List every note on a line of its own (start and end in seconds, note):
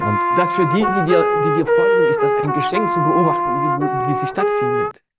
0.00 0.80 F4
0.82 1.08 F#4
1.08 1.62 G#4
1.66 2.18 A#4
2.18 2.45 G#4
2.47 2.73 F#4
2.73 3.80 F4
3.80 4.34 F#4
4.38 4.91 G#4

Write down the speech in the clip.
Und das für die, die dir, die dir folgen, ist das ein Geschenk zu beobachten, wie, wie sie stattfindet.